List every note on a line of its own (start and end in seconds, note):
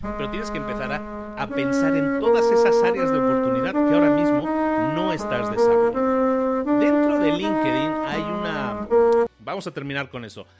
0.02 1.48 G#3
1.48 2.23 C#4
2.23 2.95 A#3
2.95 3.69 C4
3.72 4.42 D4
4.42 5.16 D#4
5.18 5.55 G#3
5.55 5.92 A#3
5.93 6.65 C4
6.65 7.39 D4
7.41 8.11 D#4
8.11 8.85 G#3
8.89 9.26 A#3